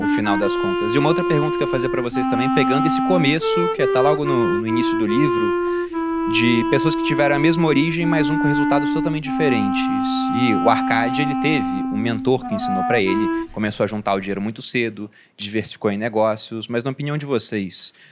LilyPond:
\new Staff \with { instrumentName = "clarinet" } { \time 4/4 \tempo 4 = 143 d'8 dis'8 f'2.~ | f'4 c'2. | a'4 g'4 f'4 e'4 | f'2 e'2~ |
e'2. d'4~ | d'2 c'2~ | c'1~ | c'4. b16 a16 b4 e'4 | }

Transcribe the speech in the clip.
No final das contas. E uma outra pergunta que eu ia fazer para vocês também, pegando esse começo, que está logo no, no início do livro, de pessoas que tiveram a mesma origem, mas um com resultados totalmente diferentes. E o Arcade, ele teve um mentor que ensinou para ele, começou a juntar o dinheiro muito cedo, diversificou em negócios, mas na opinião de vocês,